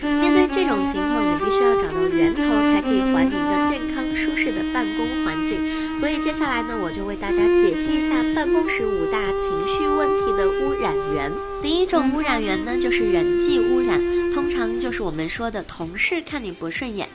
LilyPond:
\new Staff \with { instrumentName = "viola" } { \time 4/4 \tempo 4 = 128 d'4 cis'4 d'4 g'4 | fis'8 e'8 d'4 c'4 d'4 | dis'1~ | dis'2.~ dis'8 f'8~ |
f'8 dis'4. f'8 g'4.~ | g'1~ | g'4. c'8 d'8 dis'8 f'4~ | f'1 | }